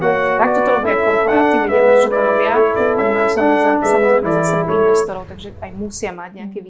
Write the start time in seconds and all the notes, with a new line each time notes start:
0.00 A#3 F#4 C#5 F#5
0.42 B3 B4 D5
0.82 C#4 E4 A4 E5
1.27 D4 F#5
1.68 G#3 B3 B4 E5
2.10 E4 D5
2.53 A3 A4 C#5
2.75 B3 D5
2.96 C#4 E5
3.36 D4 F#5
3.81 G#3 B4 E5
4.01 B3
4.21 E3 E4 A4 D5
4.45 G#4
4.66 A3 A4 C#5